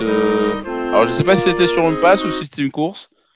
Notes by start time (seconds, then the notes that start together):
0.00 G3 D#4 A#4 D#5
0.63 A3 C4 F4 C5
1.23 A#3 D5
1.55 A#4
1.82 C4 D#4 G#4 D#5
2.17 F#4